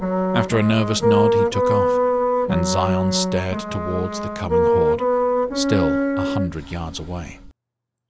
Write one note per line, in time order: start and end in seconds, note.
0.00 0.49 F#3
0.49 0.99 G#3
1.00 1.50 A#3
1.52 2.47 B3
2.47 3.47 F#3
3.50 4.49 G#3
4.49 4.97 A#3
4.97 5.47 B3
5.49 6.49 C#4